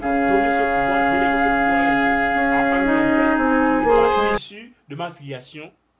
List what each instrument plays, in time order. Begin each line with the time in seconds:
0.00 bassoon C#3, clarinet C#4, oboe G#4, flute F5
2.33 bassoon C#4
2.84 clarinet D#4, flute D#5
3.37 bassoon C4, flute G#5
3.83 bassoon A#3, clarinet G#4, oboe C5
4.16 bassoon G#3